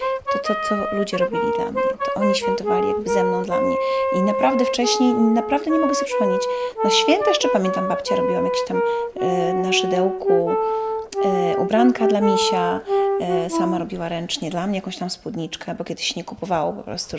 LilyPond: \new Staff \with { instrumentName = "saxophone" } { \time 4/4 \tempo 4 = 138 c''8 cis''8 dis''4. cis''16 c''16 ais'4 | c''8 cis''8 c''8 ais'8 gis'4 ais'4 | c''2. gis'4~ | gis'4 cis''4 b'4. a'8~ |
a'8 d''8 b'8 cis''4 b'4. | ais'4 fis'2~ fis'8 g'8 | a'4. g'4. fis'8 g'8 | a'4. g'4 fis'8 e'4 | }